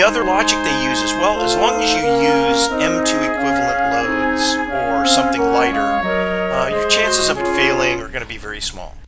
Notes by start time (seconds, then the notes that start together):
0.00 G#3 D#4 C5 G#5
1.33 A3 F4 F5
1.71 D#4
2.00 A#3 C#4 A#4
2.68 C4 D#4 D#5
3.02 G#4
3.34 C#4 F5
4.00 C4 D#4 G#5
4.66 C#4 F5
5.01 C4
5.36 A#3 C#5 F#5
5.70 G#3 F5
6.01 F#3 A#4 D#5
6.68 G#3 G#4 C5
7.02 F#4
7.34 C#3 F4 G#4 C#5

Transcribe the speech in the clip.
other logic they use is well, as long as you use M2 equivalent loads or something lighter, uh, your chances of it failing are going to be very small.